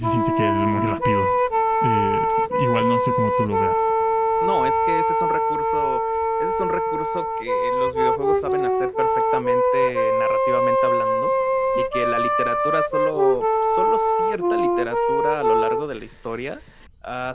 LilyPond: \new Staff \with { instrumentName = "saxophone" } { \time 4/4 \tempo 4 = 121 e'2 b'4 a'4~ | a'4 b'2 a'4~ | a'1~ | a'2. b'4 |
a'8 g'8 fis'4 a'4 b'4 | c''1 | d''2 c''8 g'8 a'4~ | a'4 f'4 ais'4 a'4 | }